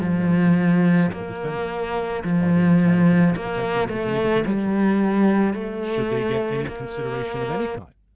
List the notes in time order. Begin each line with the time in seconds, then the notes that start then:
0.00 F3
1.12 A#3
2.23 F3
3.35 A#3
3.88 A3
4.45 G3
5.53 A3
6.67 A#3